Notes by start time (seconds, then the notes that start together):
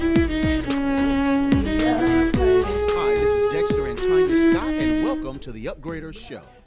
0.00 E4
0.28 D#4
0.64 C#4
1.65 D#4
1.99 E4
2.36 F#4
2.63 G#4
3.97 F#4
4.28 E4
4.59 D#4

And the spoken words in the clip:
The upgraders. Hi, this is Dexter and Tanya Scott, and welcome to the Upgraders Show.